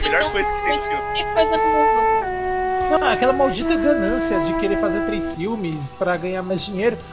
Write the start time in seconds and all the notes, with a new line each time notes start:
0.01 G#4
1.35 A4
2.21 F#4
3.59 E4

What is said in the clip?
a melhor coisa que tem no filme. Qualquer coisa no mundo. Não, aquela maldita ganância de querer fazer três filmes pra ganhar mais dinheiro.